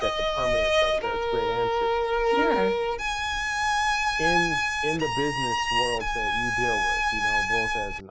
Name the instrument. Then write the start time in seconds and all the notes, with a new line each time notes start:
violin
0.00 D#5
1.00 A#4
2.98 G#5
4.99 A#5
6.00 G#5